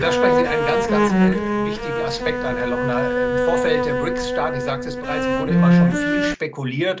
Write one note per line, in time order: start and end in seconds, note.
0.02 0.45 B3
0.45 0.88 A#3
0.88 1.10 G#3
1.10 1.32 F#3
1.33 1.77 G#3
1.77 2.19 A#3
2.19 5.03 B3
5.03 5.47 C4
5.48 5.91 F3
5.91 6.34 D4